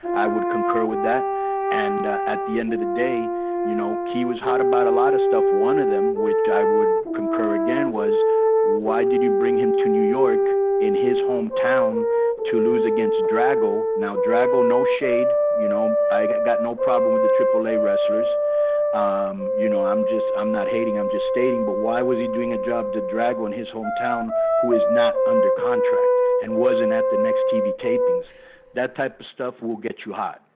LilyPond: \new Staff \with { instrumentName = "horn" } { \time 4/4 \tempo 4 = 68 f'4 g'2 f'4~ | f'4 g'2 a'4 | e'4 a'4 g'2~ | g'4 c''8 ais'8 a'2 |
b'4 d''2 c''4 | d''2 c''2~ | c''2. f''8 e''8 | d''8 c''8 b'4 c''4. b'8 | }